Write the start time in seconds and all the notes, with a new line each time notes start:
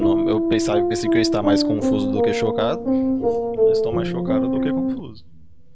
0.00 E4
0.71 F4
1.03 E4
1.43 D4
1.81 C4
2.15 A#3
2.85 C4
3.22 A#3
3.56 A3
3.92 F3
4.26 C4